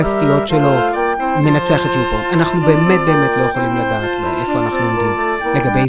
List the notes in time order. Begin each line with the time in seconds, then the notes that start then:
0.00 G3 G4 A#4 E5
0.47 A3 F4 C5 F5
0.92 A#3 D5 G5
1.16 C4 E4 C5
1.42 F3 F4 A5
2.11 F4
2.33 E4
2.60 D4 D5
2.84 C4
3.06 A#3 G5
3.53 C4 E4 C5
3.97 F4 A5
4.23 E4
4.46 D4 D5
4.70 C4
4.94 A#3
5.15 A3
5.39 A#3 E4 G5
5.65 G3 D4